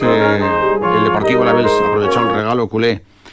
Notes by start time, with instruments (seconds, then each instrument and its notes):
0.00 tuba G#3, trombone C4, horn D#4, trumpet G#4
0.18 trombone C#4, trumpet A#4
0.38 trombone D#4, horn G#4, trumpet C5
0.61 tuba G3
0.81 tuba F3, trombone F4, trumpet C#5
1.20 tuba G3, trombone D#4, horn A#4, trumpet D#5
1.42 trumpet C#5
1.63 tuba G#3, trumpet C5
1.83 horn G#4
2.01 tuba A#3, trombone C#4, horn F#4, trumpet C#5
2.23 horn F4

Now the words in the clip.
Eh, el Deportivo a la vez aprovechó el regalo culé